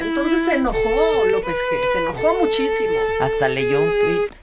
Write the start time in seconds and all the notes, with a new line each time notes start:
0.00 E4
0.72 A4
1.42 B4
2.17 A4
3.57 G#4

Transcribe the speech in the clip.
Entonces se enojó López G. Se enojó muchísimo. Hasta leyó un tuit.